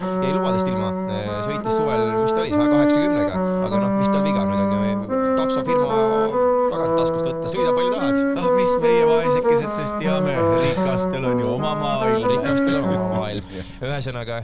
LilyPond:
\new Staff \with { instrumentName = "bassoon" } { \time 4/4 \tempo 4 = 145 fis2. gis4 | a2 d'2 | fis4 g2.~ | g16 c'4. b8 a4 b8.~ |
b16 e2 b4 cis'8.~ | cis'16 b4 ais4 b8 ais8 gis8.~ | gis16 fis8. e4 fis4 b,4 | gis4 a8 b8 cis'4 fis4 | }